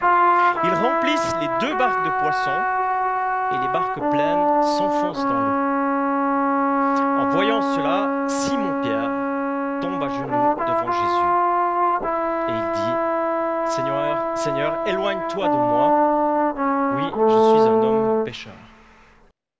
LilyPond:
\new Staff \with { instrumentName = "trombone" } { \time 4/4 \tempo 4 = 105 f'4 e'2 fis'4~ | fis'2. d'4~ | d'4 cis'2.~ | cis'1~ |
cis'2 d'8 e'8 f'4~ | f'4 e'2.~ | e'2. d'4~ | d'4 cis'4 a2 | }